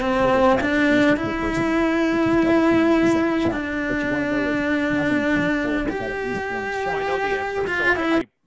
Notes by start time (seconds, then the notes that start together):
0.00 C4
0.60 D4
1.16 E4
3.51 D4
5.88 G4
7.67 F4
7.95 E4